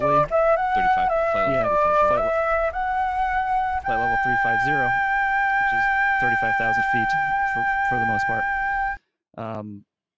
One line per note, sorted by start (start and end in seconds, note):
0.00 0.26 D5
0.30 0.56 E5
0.56 1.09 F#5
1.09 1.63 E5
1.63 2.16 D5
2.16 2.70 E5
2.72 3.81 F#5
3.83 8.97 G5